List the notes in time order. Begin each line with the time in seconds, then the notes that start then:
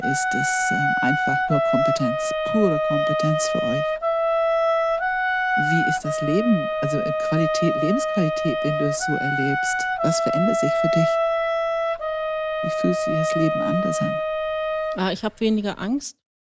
0.00 F#5
1.49 E5
1.98 D#5
4.00 E5
4.99 F#5
6.03 D#5
8.99 F#5
9.97 E5
11.99 D#5